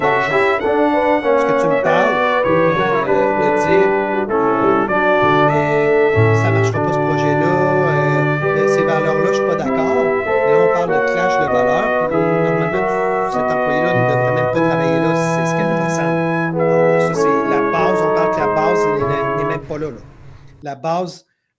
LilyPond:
<<
  \new Staff \with { instrumentName = "trumpet" } { \time 4/4 \tempo 4 = 98 e''4 fis''4.~ fis''16 e''16 d''4 | cis''4 b'2 a'4 | d''4 e''2 d''4~ | d''2.~ d''8. e''16~ |
e''4.~ e''16 fis''4 dis''4 e''16~ | e''4.~ e''16 dis''2 gis''16~ | gis''2. e''4 | cis''2 c''4 cis''4 | }
  \new Staff \with { instrumentName = "horn" } { \time 4/4 a'8 g'8 a'8 b'8 cis''4. b'8~ | b'8 ais'8 b'8 a'8 g'8. fis'16 e'4 | fis'4 a'4. g'8 fis'4~ | fis'4.~ fis'16 b'2 g'16~ |
g'8. c''4 cis''4 b'4~ b'16~ | b'8. ais'4 b'2~ b'16~ | b'2. gis'4 | e'4 a'4 gis'2 | }
  \new Staff \with { instrumentName = "trombone" } { \time 4/4 fis'8 e'8 d'4 cis'4 fis'4 | g'8 fis'16 e'16 d'2 cis'4 | d'2 cis'4 d'4~ | d'4.~ d'16 g'2 e'16~ |
e'8. a'4 fis'2 gis'16~ | gis'8. fis'2. e'16~ | e'2. b4 | cis'4 dis'2 e'4 | }
  \new Staff \with { instrumentName = "tuba" } { \time 4/4 cis'4 d'4 ais4 b4 | e8 fis8 g8 fis8 g4 a8 g8 | fis8 d8 a4 a,4 d4~ | d4.~ d16 g2 c'16~ |
c'16 b8 a4 ais4 b4 e16~ | e8. fis4 b4 b,4 e16~ | e1 | a8 gis8 fis4 gis4 cis4 | }
>>